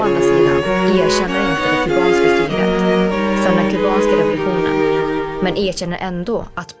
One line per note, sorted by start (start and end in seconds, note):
0.00 0.62 C#3
0.00 0.62 F4
0.00 0.63 G#4
0.00 1.27 C#5
0.62 0.95 F#3
0.62 1.24 F#4
0.62 0.94 A#4
0.95 1.26 G#3
0.95 1.27 B4
1.26 1.56 A#3
1.26 1.56 C#4
1.26 1.88 C#5
1.26 1.89 F#5
1.58 1.88 B3
1.58 1.85 D#4
1.85 2.49 C#4
1.85 2.47 F4
1.85 2.50 G#4
1.85 2.49 F5
2.48 3.11 F#3
2.48 3.10 A#3
2.48 3.74 A#4
2.48 3.10 D#5
3.10 3.73 G3
3.10 5.58 D#4
3.10 3.72 C#5
3.73 4.35 G#3
3.73 4.36 G#4
3.73 4.36 B4
4.36 5.60 D#3
4.36 5.59 G4
4.36 5.60 A#4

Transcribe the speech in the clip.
andra sidan erkänner inte det kubanska styret sedan den kubanska revolutionen men erkänner ändå att